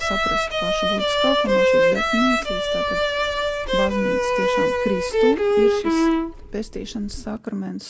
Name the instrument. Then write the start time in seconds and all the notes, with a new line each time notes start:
violin
0.00 E5
0.50 D#5
0.99 D5
1.46 C5
1.95 E5
2.44 D5
3.67 C5
3.89 B4
5.12 A4
5.37 G#4
5.83 E4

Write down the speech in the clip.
saprast pašu būtiskāko no šīs definīcijas, tad baznīca tiešām Kristū ir šis pestīšanas sakraments.